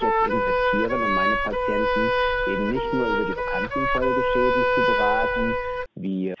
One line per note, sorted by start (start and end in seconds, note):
0.00 0.28 A4
0.28 0.88 B4
0.88 1.50 C#5
1.51 2.74 B4
2.74 3.36 A#4
3.36 3.67 B4
3.70 4.00 C#5
4.00 5.86 B4